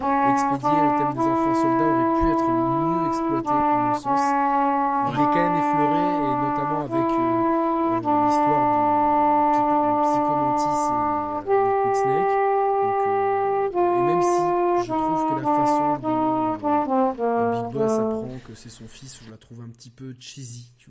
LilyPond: \new Staff \with { instrumentName = "saxophone" } { \time 4/4 \tempo 4 = 105 cis'4 d'4 e'2~ | e'2 d'4 cis'4~ | cis'4 d'2. | e'2 d'2~ |
d'1 | g'1 | f'2 dis'4 d'4 | dis'4 d'8 c'8 ais4 a4 | }